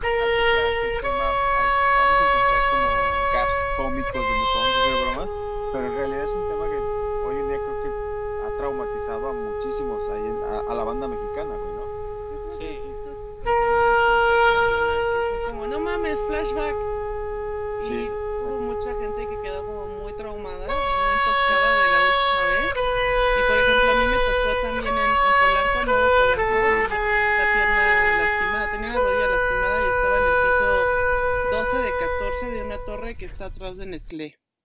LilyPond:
\new Staff \with { instrumentName = "oboe" } { \time 4/4 \tempo 4 = 58 ais'4 cis''2. | c''4 gis'2.~ | gis'1~ | gis'4 ais'2 gis'4~ |
gis'1 | cis''2 b'2 | cis''4 b'8 a'8 gis'2 | b'1 | }